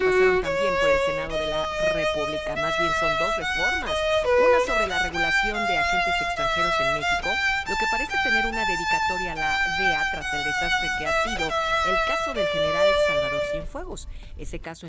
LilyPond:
\new Staff \with { instrumentName = "violin" } { \time 4/4 \tempo 4 = 141 fis'4 cis''2 dis''4~ | dis''2 e''2 | fis''4 dis''4 b'4 e''8 fis''8 | g''4 f''2 e''4~ |
e''8 f''8 g''4 a''4 g''4 | a''2 g''2 | fis''2 e''8 fis''16 g''16 e''4~ | e''4 d''2. | }